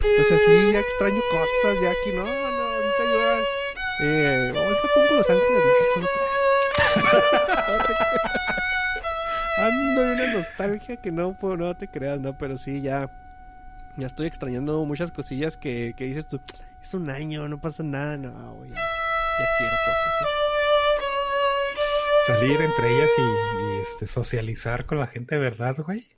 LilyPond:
\new Staff \with { instrumentName = "violin" } { \time 4/4 \tempo 4 = 80 gis'4 b'2 cis''4~ | cis''4 fis''4 d''4 b'4 | cis''4 d''4 e''4 fis''4 | e''2 fis''2~ |
fis''1~ | fis''1~ | fis''4 e''2 d''4 | cis''4 d''4 ais'2 | }